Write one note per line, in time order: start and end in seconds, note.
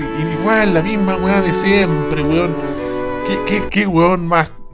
0.00 0.92 A3
0.00 1.85 C#4
0.00 0.92 E4
0.00 2.74 A4
0.92 1.84 F#3
0.92 3.20 F#4
1.84 2.30 D3
1.84 3.69 D4
2.33 2.76 C#3
2.76 3.68 B2
2.76 3.69 B4
3.20 3.66 G#4